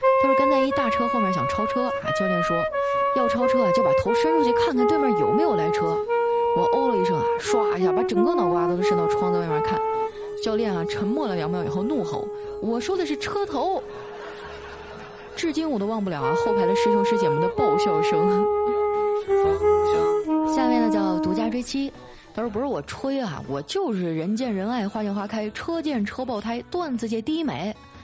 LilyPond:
\new Staff \with { instrumentName = "saxophone" } { \time 4/4 \tempo 4 = 89 c''4 cis''2 dis''4 | cis''4 c''4 ais'4 gis'4~ | gis'4 ais'2 gis'8 fis'8 | f'4 gis'4 a'4 gis'4~ |
gis'1~ | gis'1 | ais'2 gis'2~ | gis'8 g'8 gis'4 dis'2 | }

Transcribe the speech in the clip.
他说跟在一大车后面想超车啊，教练说要超车啊，就把头伸出去看看对面有没有来车。我哦了一声啊，唰一下把整个脑瓜子都伸到窗子外面看。教练啊沉默了两秒以后怒吼：“我说的是车头。”至今我都忘不了啊后排的师兄师姐们的爆笑声。下面呢叫独家追妻，他说不是我吹啊，我就是人见人爱花见花开，车见车爆胎，段子界第一美。